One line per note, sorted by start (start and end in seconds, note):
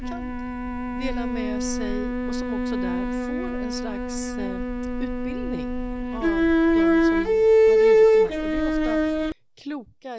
0.00 6.21 B3
6.22 7.25 E4
7.25 8.29 A4
8.29 9.32 D#4